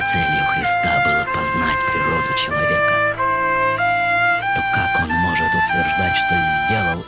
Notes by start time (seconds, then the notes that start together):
0.00 G5
0.62 F5
1.26 C5
2.50 D5
3.18 C5
3.77 F5
4.41 G5
5.08 A5
5.68 G5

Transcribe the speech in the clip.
целью Христа было познать природу человека, то как он может утверждать, что сделал